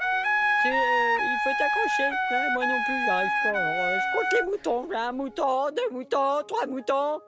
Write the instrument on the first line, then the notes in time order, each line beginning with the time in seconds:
trumpet
0.00 F#5
0.24 G#5
0.71 A#5
1.18 G#5
2.11 F#5
2.60 G#5
3.53 F#5